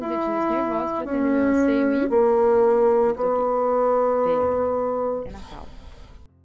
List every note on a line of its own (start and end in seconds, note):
0.00 1.04 E4
1.04 2.10 C#4
2.10 3.15 A#3
3.15 5.26 B3